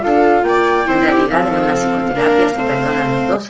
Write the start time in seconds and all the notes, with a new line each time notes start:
0.00 D4 F4 A4 F5
0.42 A#3 D5 G5
0.85 C4 E4 C5
1.10 G4
1.29 F3 C4 A4 F5
2.15 A#3 D4 A#4
2.53 A3 C4 C5